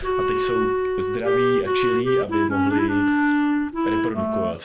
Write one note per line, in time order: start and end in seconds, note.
0.02 1.23 F#4
1.23 1.63 G4
1.63 2.03 F#4
2.03 2.24 G4
2.29 2.49 E4
2.49 2.69 C#4
2.69 2.78 D4
2.78 2.88 E4
2.88 3.70 D4
3.72 4.12 E4
4.12 4.54 A3